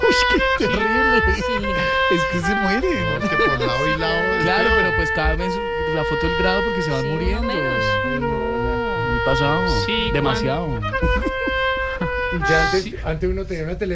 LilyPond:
\new Staff \with { instrumentName = "oboe" } { \time 4/4 \tempo 4 = 150 b'4 c''8 b'8 a'4. b'8 | c''2 g'4 c''4 | d''4 c''4 a'2~ | a'4. ais'2~ ais'8~ |
ais'2~ ais'8 c''4.~ | c''8 ais'2.~ ais'8~ | ais'2. dis''16 c''16 b'8 | c''2 b'4 g'4 | }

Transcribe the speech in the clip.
Uy, qué terrible. Sí. Es que se mueren. No, es que por lado y lado. Claro, feo. pero pues cada mes la foto del grado porque se van Sí, uno muriendo. menos. Ay, no. Muy pasado. Sí, Demasiado. Y ya antes, antes uno tenía una,